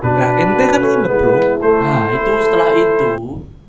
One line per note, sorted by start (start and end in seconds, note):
0.00 0.54 B2
0.00 0.80 D4
0.00 1.06 F#4
0.00 1.61 B4
0.54 0.79 B3
0.79 1.06 A3
0.79 1.06 C#4
1.06 1.60 G#3
1.06 1.59 B3
1.06 2.12 E4
1.61 3.18 A3
1.61 2.12 A3
1.61 3.18 C5
2.12 3.18 E4
2.12 3.18 A4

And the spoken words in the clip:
Nah, ente kan nginep, Bro. Nah, itu setelah itu